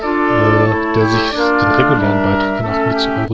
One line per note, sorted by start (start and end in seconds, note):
0.00 0.68 D4
0.00 0.68 F4
0.00 0.98 A4
0.00 0.66 D5
0.66 1.33 A3
0.66 1.31 E4
0.66 1.31 C#5
1.00 1.32 G4
1.31 1.63 A#3
1.31 2.61 D4
1.31 1.96 D5
1.37 2.01 F4
1.63 1.95 A3
1.95 2.60 G3
1.95 2.63 A#4
1.95 3.28 E5
2.61 3.26 A3
2.61 3.28 C#4
2.61 2.94 A4
2.94 3.26 G4